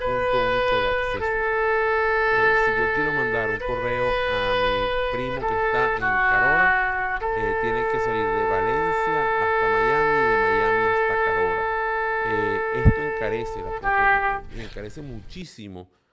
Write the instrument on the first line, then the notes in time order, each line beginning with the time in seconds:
oboe
0.00 B4
1.19 A4
3.60 B4
5.41 A4
6.00 F#4
7.21 A4
13.82 G4